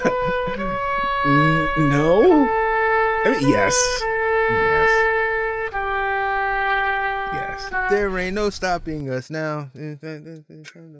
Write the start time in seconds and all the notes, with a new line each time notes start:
0.00 B4
0.57 C#5
2.28 A4
3.42 B4
3.99 A4
5.72 G4
7.71 F#4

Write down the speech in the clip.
No. I mean yes. Mm. Yes. Yes. There ain't no stopping us now.